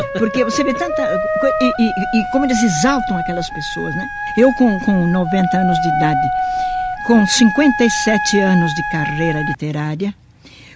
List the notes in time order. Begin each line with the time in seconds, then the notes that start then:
0.00 C#5
0.87 D#5
1.74 F#5
3.48 G#5
5.21 F#5
6.95 G#5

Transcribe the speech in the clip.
Porque você vê tanta. E, e- e como eles exaltam aquelas pessoas, né? Eu, com, com 90 anos de idade, com 57 anos de carreira literária,